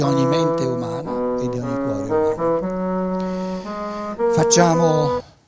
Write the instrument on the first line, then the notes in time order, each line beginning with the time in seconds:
bassoon
0.00 E3
1.04 B2
1.60 C#3
2.08 D#3
2.36 E3
2.61 F#3
3.63 G#3
4.17 A#3
4.70 B3